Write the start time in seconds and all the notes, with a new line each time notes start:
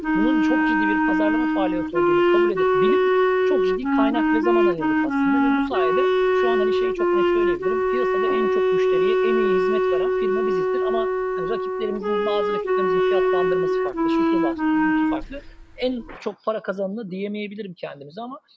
0.00 D#4
1.92 F4
2.53 F#4
3.79 C#4
4.11 D#4
4.41 F4
4.78 D#4
5.06 C#4
5.70 F#4
6.94 F4
7.58 F#4
12.01 G#4
12.64 F#4
13.93 E4
14.55 D#4